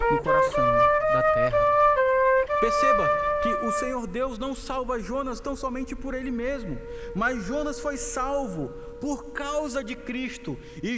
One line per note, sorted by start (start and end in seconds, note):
0.00 0.22 A#4
0.26 0.50 C5
0.53 1.00 D5
1.00 1.50 D#5
1.51 1.96 D5
1.96 2.45 C5
2.48 3.96 D5
3.96 10.89 A#4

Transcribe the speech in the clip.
no coração da terra. Perceba que o Senhor Deus não salva Jonas tão somente por ele mesmo, mas Jonas foi salvo por causa de Cristo, e